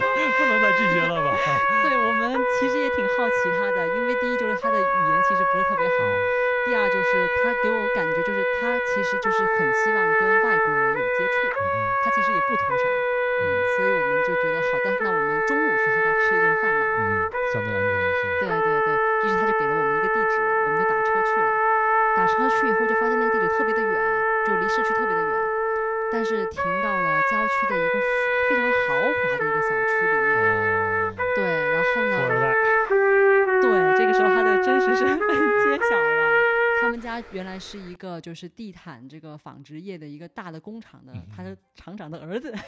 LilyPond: \new Staff \with { instrumentName = "trumpet" } { \time 4/4 \tempo 4 = 52 c''4 cis''4 b'2 | cis''4 b'2. | a'4. b'8 cis''4 b'4~ | b'4 a'2 b'4 |
a'1~ | a'2. cis''4 | b'4. a'4. b'4 | a'8 g'8 fis'4. gis'8 ais'4 | }